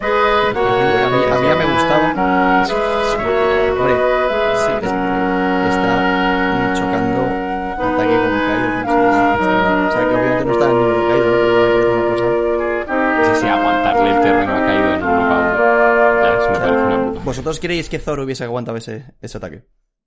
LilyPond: <<
  \new Staff \with { instrumentName = "flute" } { \time 4/4 \tempo 4 = 112 dis''4 fis''4 dis''4 gis''4 | fis''4 e''2 dis''4 | e''4 fis''2.~ | fis''2.~ fis''8 gis''8~ |
gis''8 f''4 dis''2 d''8~ | d''1 | dis''4 f''2 dis''4 | f''8 dis''8 d''2 c''4 | }
  \new Staff \with { instrumentName = "oboe" } { \time 4/4 b'4 cis''4. b'4. | ais'4 b'4 cis''4 b'4~ | b'4 ais'2.~ | ais'2~ ais'8 b'4.~ |
b'8 ais'2~ ais'8 gis'8 ais'8~ | ais'2.~ ais'8 gis'8 | g'4 c''4 ais'8 gis'8 g'4 | f'1 | }
  \new Staff \with { instrumentName = "clarinet" } { \time 4/4 gis'4 fis'2 e'8 dis'8 | cis'4 gis'4 fis'2 | gis'4 cis'2.~ | cis'2~ cis'8 dis'4.~ |
dis'8 d'4 dis'8 d'8 dis'4 f'8~ | f'1 | dis'2 d'4 dis'4 | c'4 ais2 c'4 | }
  \new Staff \with { instrumentName = "bassoon" } { \time 4/4 gis4 ais4 b4 e4 | fis4 gis4 ais4 b4 | gis4 fis2.~ | fis2~ fis8 b8 ais8 gis8~ |
gis8 ais8 gis8 fis4 b4 ais8~ | ais1 | c'8 ais8 gis4 ais4 c'4 | a4 ais2 a4 | }
>>